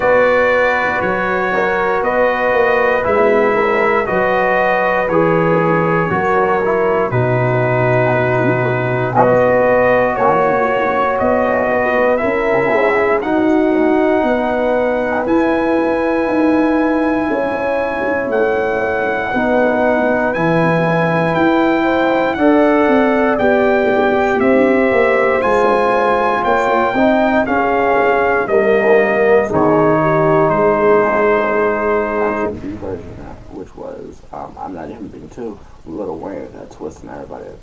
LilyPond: <<
  \new Staff \with { instrumentName = "trumpet" } { \time 4/4 \tempo 4 = 59 d''4 cis''4 dis''4 e''4 | dis''4 cis''2 b'4~ | b'4 dis''4 cis''4 dis''4 | e''4 fis''2 gis''4~ |
gis''2 fis''2 | gis''4 g''4 fis''4 g''4 | e''4 gis''4 g''4 f''4 | dis''4 cis''4 c''2 | }
  \new Staff \with { instrumentName = "horn" } { \time 4/4 b'4. ais'8 b'4. ais'8 | b'2 ais'4 fis'4~ | fis'4 b'4 cis''4. b'8 | ais'8 gis'8 fis'4 b'2~ |
b'4 cis''2 b'4~ | b'4. c''8 d''2 | c''2 cis''8 dis''8 gis'4 | ais'4 gis'8 g'8 gis'2 | }
  \new Staff \with { instrumentName = "trombone" } { \time 4/4 fis'2. e'4 | fis'4 gis'4 fis'8 e'8 dis'4~ | dis'4 fis'2. | e'4 dis'2 e'4~ |
e'2. dis'4 | e'2 a'4 g'4~ | g'4 f'4. dis'8 cis'4 | ais4 dis'2. | }
  \new Staff \with { instrumentName = "tuba" } { \time 4/4 b4 fis4 b8 ais8 gis4 | fis4 e4 fis4 b,4~ | b,4 b4 ais4 b4 | cis'4 dis'4 b4 e'4 |
dis'4 cis'4 a4 b4 | e4 e'4 d'8 c'8 b4 | c'8 ais8 gis4 ais8 c'8 cis'4 | g4 dis4 gis2 | }
>>